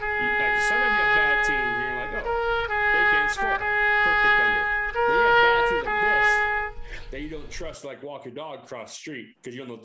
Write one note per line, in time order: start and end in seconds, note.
0.00 2.24 G#4
2.24 2.68 A#4
2.68 3.35 G#4
3.36 3.58 G4
3.59 4.93 G#4
4.94 5.84 A#4
5.85 6.74 G#4